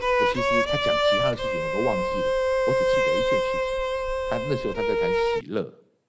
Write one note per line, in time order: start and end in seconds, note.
0.00 0.34 B4
0.34 0.66 C#5
0.66 1.33 D5
1.37 4.74 C5
4.74 5.41 A#4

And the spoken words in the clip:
我其实他讲其他的事情我都忘记了，我只记得一件事情，他那时候他在谈喜乐